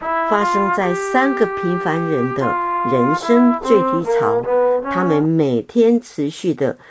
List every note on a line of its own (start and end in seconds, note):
0.01 0.40 E4
0.40 0.80 F4
0.81 2.40 G4
2.40 3.21 F4
3.21 3.61 E4
3.63 4.03 C4
4.03 4.43 A#3
4.44 4.82 B3
4.82 5.22 C#4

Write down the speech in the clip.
发生在三个平凡人的人生最低潮，他们每天持续的